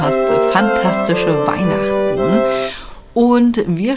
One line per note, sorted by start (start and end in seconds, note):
0.00 0.26 C4
0.00 0.54 G4
0.00 1.61 C5
0.00 0.56 E5
0.26 0.53 A#3
0.54 0.84 A3
0.54 1.08 C4
0.54 0.83 F5
0.83 1.09 G3
0.83 1.10 E5
1.08 1.36 F3
1.08 1.62 A4
1.08 2.17 D5
1.36 1.61 D3
1.61 2.15 G3
1.61 2.73 G4
1.61 2.16 B4
2.16 2.70 C3
2.16 2.70 C5
2.16 2.70 E5